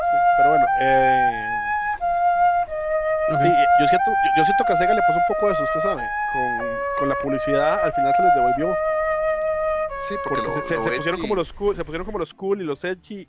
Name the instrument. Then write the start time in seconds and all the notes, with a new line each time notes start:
flute
0.00 F5
0.66 G5
1.30 G#5
2.00 F5
2.67 D#5
3.32 F5
3.98 G5
4.63 F5
5.29 D#5
5.96 G#5
6.59 C#5
7.25 D#5
7.92 F5
8.58 D#5
9.88 C#5